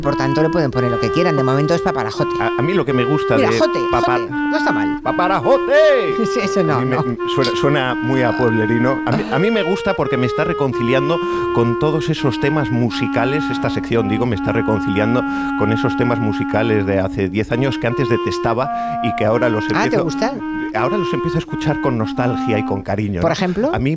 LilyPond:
\new Staff \with { instrumentName = "clarinet" } { \time 4/4 \tempo 4 = 84 e'4 g'2 f'4 | g'4 f'4 d'4 dis'8 f'8 | g'2 f'4 dis'4~ | dis'4 ais'4 gis'4 f'4~ |
f'4 dis'4 cis'4. c'8 | cis'1~ | cis'8 dis'8 f'4 ais4 dis'4 | cis'8 dis'8 f'4 dis'8. cis'16 c'4 | }